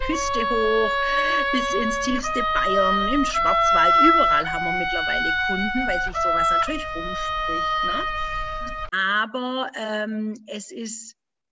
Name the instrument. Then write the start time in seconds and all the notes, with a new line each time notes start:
oboe
0.00 C#5
2.22 D#5
3.33 E5
4.43 F#5
6.13 E5
6.66 D#5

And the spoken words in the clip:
Küste hoch, bis ins tiefste Bayern, im Schwarzwald. Überall haben wir mittlerweile Kunden, weil sich sowas natürlich rumspricht. Ne? Aber ähm, es ist